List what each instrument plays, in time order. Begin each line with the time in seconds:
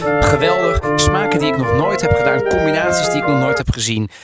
0.00 tuba D3, trombone A4, horn D5, trumpet F5
0.38 tuba A3, horn C#5, trumpet E5
0.60 trombone G4
0.81 tuba D3, trombone F4, horn A4, trumpet D5
1.18 tuba D4, trombone D4, trumpet F5
1.39 tuba C4, trombone E4, trumpet E5
1.62 tuba A#3, trombone F4, horn A#4, trumpet D5
1.81 horn C5, trumpet E5
2.00 trombone A#4, horn D5, trumpet F5
2.22 tuba G#3
2.40 tuba G3, horn D#5, trumpet G5
2.82 tuba F3, trombone C5, trumpet F5
3.03 trombone G#4
3.22 tuba A#3, trombone F4, horn D5
3.45 trombone A#4
3.54 trombone G#4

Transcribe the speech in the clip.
geweldig. Smaken die ik nog nooit heb gedaan. Combinaties die ik nog nooit heb gezien.